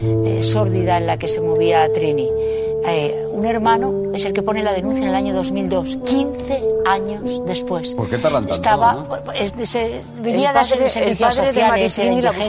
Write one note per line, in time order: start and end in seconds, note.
0.00 1.18 A2
1.21 3.61 A3
3.62 4.81 G3
4.81 5.99 C4
5.99 6.58 B3
6.58 7.18 A3
7.22 8.40 B3
8.40 9.60 C#4